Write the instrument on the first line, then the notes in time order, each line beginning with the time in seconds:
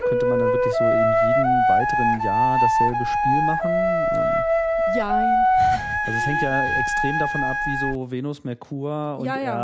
flute
0.00 B4
0.72 E5
1.43 F#5
1.79 G#5
2.18 A5
2.91 G#5
3.59 E5
5.06 F#5
5.76 G#5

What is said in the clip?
Könnte man dann wirklich so in jedem weiteren Jahr dasselbe Spiel machen? Jein. Also es hängt ja extrem davon ab, wie so Venus, Merkur und ja, ja.